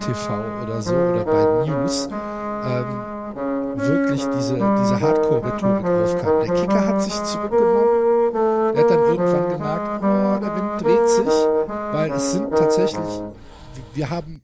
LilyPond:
\new Staff \with { instrumentName = "bassoon" } { \time 4/4 \tempo 4 = 144 gis2 f4 dis4 | cis4 gis2. | cis4 cis'4 cis4 g4 | dis4 gis8 g8 f4 dis8 f8 |
g4 gis4 ais2 | a4 ais4 f4 gis4 | g4 gis4 ais4 dis4 | gis4 cis4 dis4 gis,4 | }